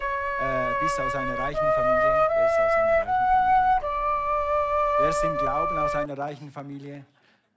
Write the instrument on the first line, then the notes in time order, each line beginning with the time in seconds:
flute
0.00 C#5
1.53 D#5
2.28 E5
3.05 F#5
3.81 D5